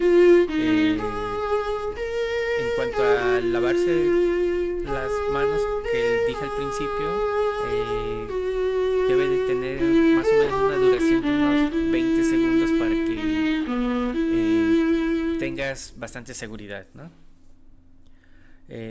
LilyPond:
\new Staff \with { instrumentName = "viola" } { \time 4/4 \tempo 4 = 123 f'4 dis'4 gis'2 | ais'2 gis'8 fis'8 f'4~ | f'2 gis'2 | ais'4 gis'2.~ |
gis'4 fis'2. | e'4 a'8 g'8 fis'8 e'8 d'4 | e'2. dis'4 | b4 e'2. | }